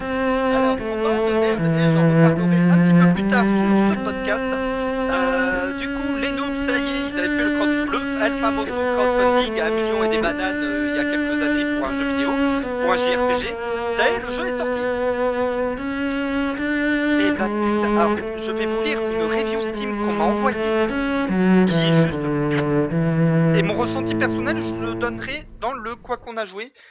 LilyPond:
\new Staff \with { instrumentName = "cello" } { \time 4/4 \tempo 4 = 76 c'4 a4 e4 f4 | g4 c'2 cis'4~ | cis'4 d'4 cis'4 b4 | a4 d'2 cis'4 |
b4 ais4 b2 | cis'4 d'4 gis4 a4~ | a4 gis4 a8 cis'8 fis8 e8 | d4 e4 a,2 | }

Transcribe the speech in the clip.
Alors, en parlant de merde, et j'en reparlerai un petit peu plus tard sur ce podcast, euh, du coup, les noobs, ça y est, ils avaient fait le, crowd, le El Famoso crowdfunding à un million et des bananes euh, il y a quelques années pour un jeu vidéo, pour un JRPG. Ça y est, le jeu est sorti. Eh bah putain, alors je vais vous lire une review Steam qu'on m'a envoyée, qui est juste... Et mon ressenti personnel, je le donnerai dans le quoi qu'on a joué,